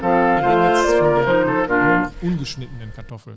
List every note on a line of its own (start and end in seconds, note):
0.00 0.43 F3
0.00 0.41 C4
0.00 0.42 A4
0.00 0.82 F5
0.41 0.85 A3
0.41 1.24 F4
0.41 1.03 C5
0.82 1.25 A#3
0.82 1.23 D5
1.03 1.45 A#4
1.25 1.66 F3
1.25 1.67 D#4
1.25 1.66 C5
1.46 1.67 A4
1.66 2.08 A#2
1.66 2.08 D4
1.66 2.10 F4
1.66 2.07 A#4